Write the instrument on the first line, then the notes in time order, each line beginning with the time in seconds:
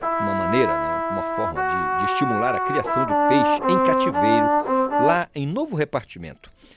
trombone
0.02 E4
1.55 F#4
2.86 E4
3.08 D4
3.62 C4
4.12 D4
4.66 C4
4.90 D4